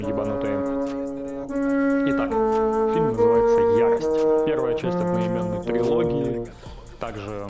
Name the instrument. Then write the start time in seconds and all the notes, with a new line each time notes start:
bassoon
0.00 C#3
1.48 C#4
2.29 A3
3.16 A#3
3.98 D#3
4.81 F3
5.63 A#2